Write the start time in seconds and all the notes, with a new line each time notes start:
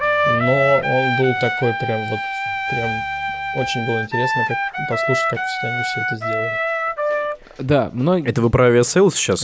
0.00 D5
0.40 E5
0.82 G5
1.23 F#5
1.62 G5
4.11 A5
4.49 G5
4.73 F#5
4.92 E5
5.35 F#5
6.20 E5
6.96 D5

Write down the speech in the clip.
но он был такой прям вот, прям очень было интересно как послушать, как все они все это сделали. Да, многие... Это вы про Aviasales сейчас?